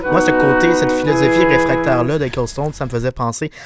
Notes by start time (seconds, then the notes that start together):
0.00 B2 D#4 F#4 B4
1.05 E3 E4 G#4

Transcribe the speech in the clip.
Moi, ce côté, cette philosophie réfractaire-là d'Ecclestone, ça me faisait penser